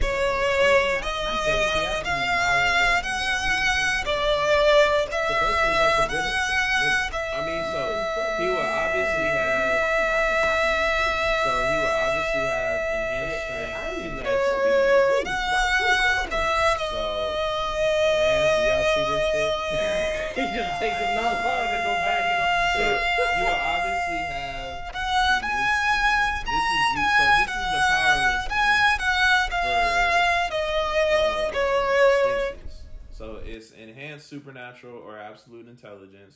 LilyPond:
\new Staff \with { instrumentName = "violin" } { \time 4/4 \tempo 4 = 59 cis''4 dis''4 f''4 fis''4 | d''4 e''4 fis''4 e''4~ | e''1~ | e''2 cis''4 fis''4 |
e''8 dis''2.~ dis''8 | f''1~ | f''8 fis''8 gis''4 ais''8 gis''8 fis''4 | gis''8 fis''8 f''4 dis''4 cis''4 | }